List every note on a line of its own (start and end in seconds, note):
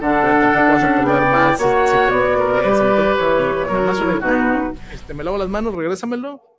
0.00 0.52 D3
0.00 1.31 D4
0.00 1.05 A4
0.00 1.05 F#5
0.52 0.78 D4
0.79 1.02 C#4
1.02 1.55 B3
1.02 1.58 D5
1.02 1.58 G5
1.31 1.57 E4
1.58 2.10 A#3
1.58 2.62 F#4
1.58 2.37 C#5
1.58 2.09 F#5
2.09 2.63 B3
2.09 3.15 D5
2.38 2.62 A#4
2.62 3.16 G3
2.62 3.68 G4
2.62 3.67 B4
3.17 3.69 E3
3.17 4.22 C#5
3.68 4.19 F#3
3.68 3.97 F#4
3.68 4.20 A#4
3.97 4.20 E4
4.19 4.72 B2
4.19 4.73 D#4
4.19 4.72 F#4
4.19 4.75 B4